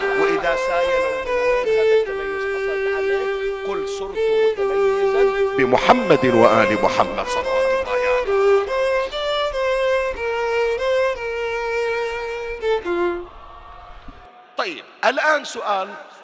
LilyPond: \new Staff \with { instrumentName = "violin" } { \time 4/4 \tempo 4 = 145 g'4 c''2 b'4 | a'4 g'2.~ | g'2 a'4 g'4~ | g'2 c''2~ |
c''4. b'8 c''4 b'4 | g'4 c''4 d''4 c''4~ | c''8 ais'4. c''4 ais'4~ | ais'2~ ais'8 a'8 f'4 | }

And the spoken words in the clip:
وإذا سايلوا من وين هذا التميز حصلت عليه؟ قل صرت متميزا بمحمد وآل محمد صلوات الله عليه. طيب الآن سؤال